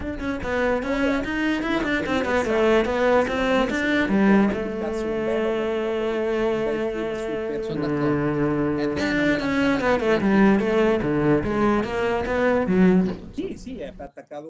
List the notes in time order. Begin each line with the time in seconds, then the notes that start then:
0.00 D4
0.19 C#4
0.43 B3
0.83 C#4
1.24 D#4
1.62 E4
1.83 D4
2.06 C4
2.24 B3
2.45 A3
2.85 B3
3.27 C4
3.70 D4
4.08 G3
4.53 A3
7.75 D3
8.99 D4
9.39 C#4
9.80 B3
10.00 A3
10.20 G3
10.59 A3
11.02 D3
11.43 G#3
11.84 A#3
12.26 B3
12.66 F#3